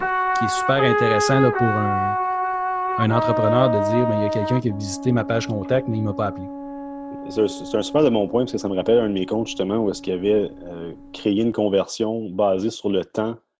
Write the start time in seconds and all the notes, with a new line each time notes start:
0.00 F#4
0.78 G#4
1.54 F#4
3.09 D#4
4.62 C#4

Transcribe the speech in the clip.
qui est super intéressant là, pour un, un entrepreneur de dire ben, il y a quelqu'un qui a visité ma page contact, mais il ne m'a pas appelé. C'est un super de mon point, parce que ça me rappelle un de mes comptes, justement, où est-ce qu'il avait euh, créé une conversion basée sur le temps